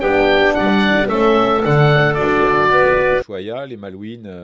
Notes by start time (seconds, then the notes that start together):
0.00 B3 D4 G4 G5
0.54 G3 D5 F#5
1.07 A3 C#4 A4 E5
1.63 D3 D4 F#5
2.14 D4 F#4 D5
2.69 B3 B4